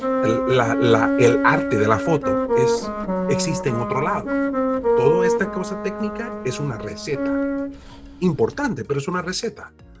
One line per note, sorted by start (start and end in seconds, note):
0.00 0.58 C4
0.60 2.20 C#4
2.21 2.48 C4
2.48 2.77 A#3
2.81 3.06 G#3
3.06 3.64 F#3
3.65 4.23 G#3
4.24 4.51 C#4
4.51 4.81 C4
4.82 5.40 A#3
5.40 7.11 G#3
7.11 7.69 C#4